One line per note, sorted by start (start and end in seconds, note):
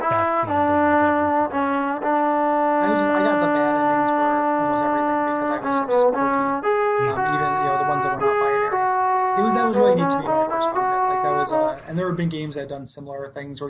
0.00 0.47 E4
0.47 1.50 D4
1.50 2.01 C#4
2.02 5.61 D4
5.62 5.86 C#4
5.86 6.12 B3
6.13 6.62 C#4
6.62 7.14 G#4
7.16 8.18 F#4
8.20 8.71 G#4
8.71 9.72 F#4
9.72 9.97 B3
9.97 10.22 C#4
10.26 10.49 D#4
10.49 10.74 E4
10.74 11.49 F#4
11.49 11.75 D#4